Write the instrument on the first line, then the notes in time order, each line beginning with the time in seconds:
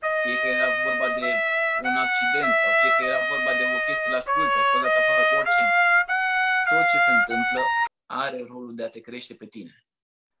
trumpet
0.02 D#5
1.21 E5
1.83 F#5
2.42 E5
3.01 D#5
4.26 C#5
4.83 D#5
5.45 F5
6.07 F#5
6.66 F5
7.30 F#5
7.56 A#5